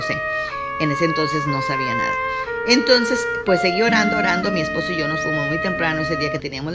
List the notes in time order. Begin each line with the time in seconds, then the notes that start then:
0.00 D#5
0.50 C#5
1.46 C5
2.45 A#4
3.46 F5
4.43 D#5